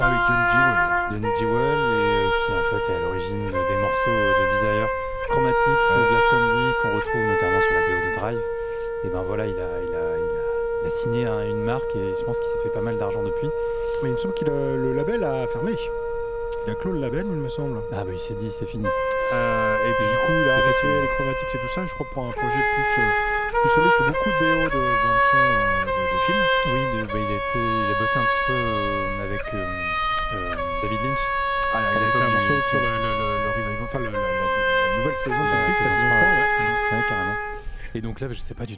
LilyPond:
\new Staff \with { instrumentName = "oboe" } { \time 4/4 \tempo 4 = 51 f'4 ais'2 c''4~ | c''8 ais'4. a'4 ais'4~ | ais'1~ | ais'1 |
c''2. gis'4 | ais'8 c''8 cis''4 c''4 cis''4~ | cis''4 dis''4 cis''2~ | cis''4 c''4 gis'2 | }